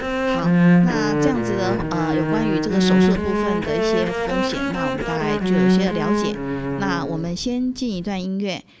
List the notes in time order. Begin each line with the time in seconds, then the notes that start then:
0.00 C4
0.42 F3
0.92 D3
1.34 A#2
1.80 D#3
2.69 F#3
3.16 G#3
3.65 A3
4.07 A#3
4.29 C4
4.53 C#4
4.74 C4
5.01 A#3
5.20 G#3
5.40 F#3
5.89 G#3
6.34 C#3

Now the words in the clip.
好，那这样子的呃，有关于这个手术的部分的一些风险，那我们大概就有些了解。那我们先进一段音乐，